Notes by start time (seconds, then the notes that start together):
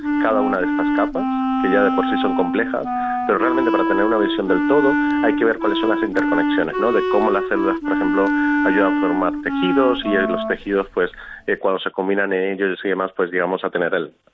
0.00 D4
0.28 C4
0.58 D4
1.11 C4
2.81 B3
3.35 E4
4.43 D4
5.56 E4
6.10 D4
6.70 F#4
7.50 E4
7.81 D4
9.43 C#4
10.00 A3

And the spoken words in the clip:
cada una de estas capas, que ya de por sí son complejas, pero realmente para tener una visión del todo hay que ver cuáles son las interconexiones, ¿no? De cómo las células, por ejemplo, ayudan a formar tejidos y los tejidos, pues, eh, cuando se combinan en ellos y demás, pues llegamos a tener el